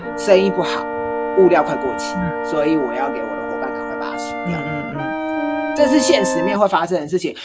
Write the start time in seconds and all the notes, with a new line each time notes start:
0.00 A#3 D4 A#4
4.11 F5
4.93 D#4 G5
5.35 D4
5.77 C4 C5 A5